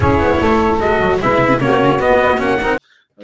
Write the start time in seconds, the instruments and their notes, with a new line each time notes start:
0.00 double bass C#4, cello E4, saxophone G#4, trumpet C#5
0.19 double bass B3
0.39 double bass A3, saxophone A4
0.79 double bass G#3, cello F#4, trumpet D#5
1.00 double bass F#3
1.19 double bass G#3, cello E4, saxophone B4, trumpet E5
1.60 double bass A#3, cello C#4, saxophone F#4, trumpet C#5
1.99 cello B3, double bass B3, trumpet D#5
2.37 double bass A#3, cello C#4, trumpet F#5
2.59 double bass C4, cello D#4, saxophone A#4